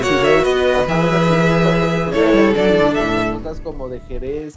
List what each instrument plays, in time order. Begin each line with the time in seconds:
0.00 cello A#3, viola F#4, violin C#5 F#5
0.24 violin E5
0.42 cello B3, violin B4 D#5
0.87 cello E3, viola G#4, violin E5
2.11 cello A3, viola E4, violin A4 C#5
2.32 cello G3
2.54 cello F#3, viola D4, violin D5
2.75 cello D3
2.94 cello A2, violin E5